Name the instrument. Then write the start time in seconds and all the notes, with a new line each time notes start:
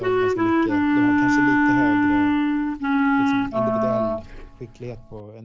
clarinet
0.00 F#4
0.35 E4
0.67 D4
2.79 C#4
3.50 A3